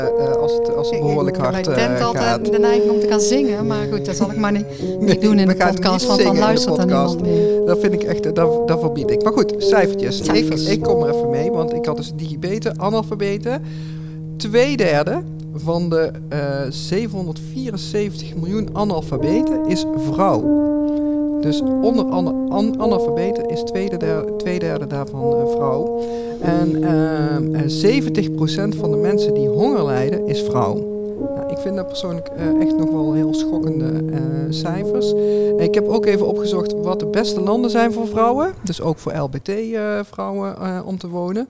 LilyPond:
\new Staff \with { instrumentName = "tuba" } { \time 4/4 \tempo 4 = 50 ais4 fis4 gis4 cis4 | fis4 b4 gis4 ais8 gis8 | g8 dis8 ais4 dis2~ | dis1 |
dis'4 d'4 c'4 ais4 | gis4 ais4 dis2 | gis2 cis'4 dis'4 | dis4 gis2. | }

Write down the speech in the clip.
als het, als het behoorlijk heb hard bij tent altijd gaat. de neiging om te gaan zingen, maar goed, dat zal ik maar niet, niet Nee, doen in de podcast, want dan luistert er niemand meer. Dat vind ik echt, eh, dat, dat verbied ik. Maar goed, cijfertjes. Cijfers. Ik, ik kom er even mee, want ik had dus digibeten, analfabeten. Twee derde van de eh 774 miljoen analfabeten is vrouw. Dus onder ana- an- analfabeten is twee derde, twee derde daarvan eh, vrouw. En ehm, eh, 70% van de mensen die honger lijden is vrouw. Nou, ik vind dat persoonlijk eh, echt nog wel heel schokkende eh, cijfers. Ik heb ook even opgezocht wat de beste landen zijn voor vrouwen. Dus ook voor LBT-vrouwen eh, om te wonen.